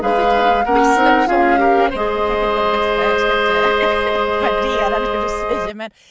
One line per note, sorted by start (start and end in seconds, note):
0.00 0.64 G#3
0.00 0.63 G#4
0.00 0.64 B4
0.00 0.64 F5
0.64 0.95 A#3
0.64 0.96 C#4
0.64 1.28 A#4
0.64 1.26 F#5
0.95 1.26 C4
0.95 1.26 D#4
1.26 1.92 C#4
1.26 1.57 F4
1.26 1.59 G#4
1.26 1.90 F5
1.57 1.88 G4
1.57 1.90 A#4
1.90 5.70 G#3
1.90 5.70 G#4
1.90 5.69 C5
1.90 5.70 D#5